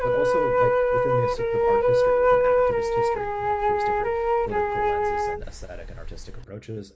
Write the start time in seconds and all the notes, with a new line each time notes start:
0.00 B4
1.37 A#4
1.81 B4
2.71 A#4
3.15 G#4
4.03 A#4
4.50 G#4